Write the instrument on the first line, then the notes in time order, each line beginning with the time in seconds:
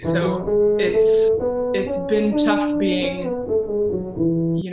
tuba
0.04 E3
0.21 F#3
0.45 G#3
0.92 A3
1.39 B3
1.85 C#4
2.31 D4
3.01 C#4
3.23 B3
3.48 A3
3.66 G#3
3.91 F#3
4.16 E3